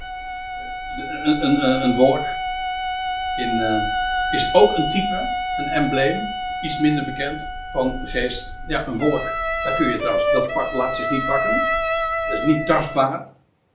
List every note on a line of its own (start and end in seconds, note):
0.00 8.99 F#5
8.99 9.99 E5
9.99 10.48 D5
10.48 12.98 E5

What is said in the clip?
de- een, een, een wolk in, eh, is ook een type, een embleem, iets minder bekend van de geest. Ja, een wolk. Daar kun je trouwens, dat pak- laat zich niet pakken. Dat is niet tastbaar.